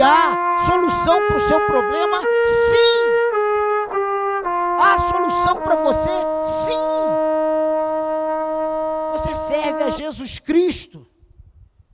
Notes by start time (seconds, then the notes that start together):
0.01 F4
1.10 G#4
2.22 A#4
3.31 G#4
3.92 G4
4.43 F4
5.56 D#4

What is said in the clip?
há solução para o seu problema? Sim. Há solução para você? Sim. Você serve a Jesus Cristo.